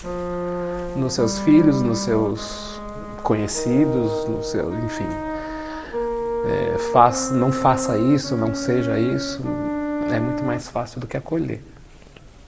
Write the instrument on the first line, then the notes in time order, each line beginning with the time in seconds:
bassoon
0.02 F3
1.16 G3
2.35 G#3
3.52 D#3
4.68 D#4
5.91 A#3
7.05 C4
8.21 C#4
9.43 D4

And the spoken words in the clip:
nos seus filhos, nos seus conhecidos, no seu, enfim. É, faz, não faça isso, não seja isso, é muito mais fácil do que acolher.